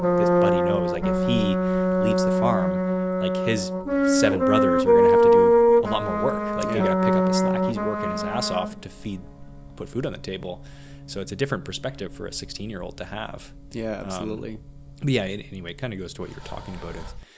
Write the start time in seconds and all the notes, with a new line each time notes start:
0.00 F3
1.02 F#3
3.84 C#4
4.38 C4
4.85 A#3
5.83 G#3
6.77 F#3
7.75 G#3
8.71 C#3